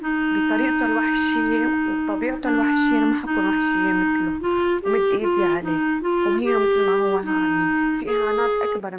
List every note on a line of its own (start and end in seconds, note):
0.00 2.40 D#4
2.42 3.22 D4
3.23 4.40 D#4
4.40 4.80 F4
4.81 5.20 G4
5.20 5.60 F4
5.60 6.00 D#4
6.00 6.40 F4
6.43 7.22 G4
7.22 8.02 D#4
8.04 8.80 G#4